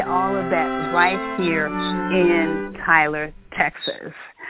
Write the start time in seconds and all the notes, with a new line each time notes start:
0.00 C3 C4 G4 E5
0.52 C4
0.85 B3
1.11 A3 C5
1.38 G3 B4
1.63 F#3 D4 A4 D5
1.93 C5
2.17 G3 G4 B4